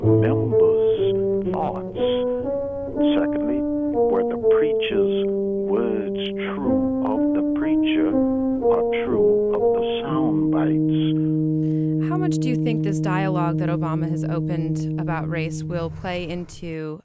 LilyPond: \new Staff \with { instrumentName = "tuba" } { \time 4/4 \tempo 4 = 122 a,4 a4 g4 fis4 | b4 cis'4 d'2 | ais4 a4 g2~ | g4. c'4 d'4 dis'8~ |
dis'8 c'4 ais4 gis4 ais8~ | ais8 dis2.~ dis8~ | dis1~ | dis1 | }